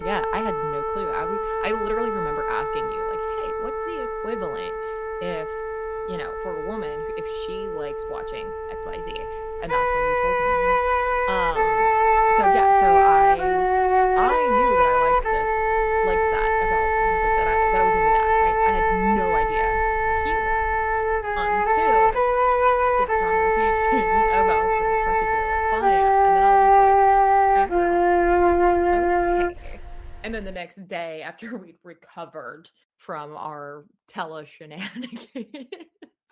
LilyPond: \new Staff \with { instrumentName = "flute" } { \time 4/4 \tempo 4 = 65 a'1~ | a'1~ | a'2~ a'8 b'4.~ | b'8 a'4 g'4 fis'4 b'8~ |
b'8 a'2.~ a'8~ | a'2. gis'8 a'8 | b'4 a'2. | g'2 f'2 | }